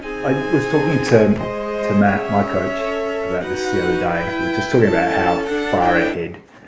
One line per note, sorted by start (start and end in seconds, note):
0.00 1.37 C4
0.00 1.36 D#4
0.00 1.37 G#4
0.00 1.38 G#5
1.37 2.04 G#3
1.37 2.75 G#4
1.37 2.04 C5
1.37 2.05 D#5
2.04 3.41 C#4
2.04 3.40 C#5
2.04 3.41 E5
2.76 3.41 A4
3.41 4.09 D#4
3.41 4.10 F#4
3.41 4.77 B4
3.41 4.09 F#5
4.11 5.47 E4
4.11 4.79 E4
4.11 4.83 G5
4.77 5.48 C#4
4.77 6.13 A4
4.77 5.46 A5
5.46 5.81 D4
5.46 6.14 D4
5.46 5.80 F#5
5.81 6.14 E4
5.81 6.14 G5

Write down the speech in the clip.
I was talking to to Matt, my coach, about this the other day. We were just talking about how far ahead